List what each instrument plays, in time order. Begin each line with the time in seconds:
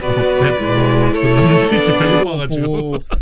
0.00 cello B3, viola F#4, violin B4 D5
0.58 cello G#3, viola E4
1.12 cello A3, violin A4 C#5
1.69 cello B3, viola D4, violin D5
1.99 violin G#4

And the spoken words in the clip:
어, 배 부르륵 소리 나면서 이제 배고파가지고 배도 고프고,